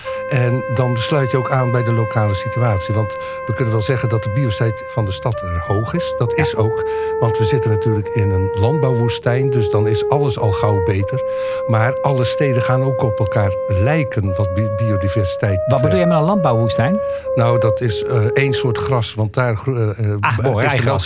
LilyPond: \new Staff \with { instrumentName = "horn" } { \time 4/4 \tempo 4 = 101 c''1~ | c''1~ | c''4 d''4 c''8 ais'8 a'4~ | a'4. ais'2 gis'8~ |
gis'4. ais'4 c''4.~ | c''1 | cis''2 dis''4. cis''8~ | cis''4 c''4 gis'2 | }